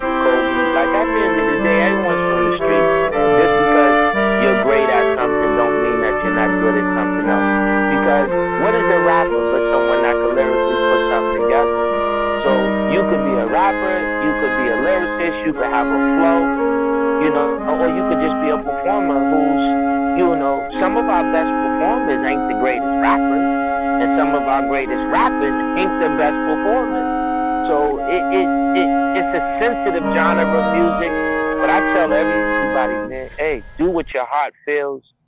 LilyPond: <<
  \new Staff \with { instrumentName = "flute" } { \time 4/4 \tempo 4 = 58 c''2 d''8 e''8 f''4 | e''4 d''2 ais'4 | c''4 d''4 c''4 d''4 | dis''4 c''2 gis'4 |
cis''4 dis''4 f''2 | gis''4. fis''8 f''2 | gis''2 fis''4 f''4~ | f''4 dis''4 cis''4 c''4 | }
  \new Staff \with { instrumentName = "oboe" } { \time 4/4 g'4 a'4. cis''8 d''4~ | d''8 cis''8 a'2 g'4 | a'4 ais'4 c''4 ais'4~ | ais'4 gis'2 f'4 |
gis'1~ | gis'1~ | gis'1~ | gis'4 ais'4 gis'8 g'8 gis'4 | }
  \new Staff \with { instrumentName = "clarinet" } { \time 4/4 e'2 f'8 g'8 a'4 | ais'8 a'16 g'16 fis'4 d'2 | f'1 | dis'2. cis'4~ |
cis'4 c'4 cis'2 | dis'2 cis'2 | dis'2. cis'4~ | cis'4. ais8 dis'2 | }
  \new Staff \with { instrumentName = "bassoon" } { \time 4/4 c'8 b8 a8 g8 f8 e8 d8 d'8 | g8 a8 d4 fis4 g4 | f4 ais4 a4 ais8 gis8 | g4 gis2 cis'4 |
ais4 gis4 cis'2 | c'2 cis'2 | c'2. cis'4~ | cis'4 g4 dis4 gis4 | }
>>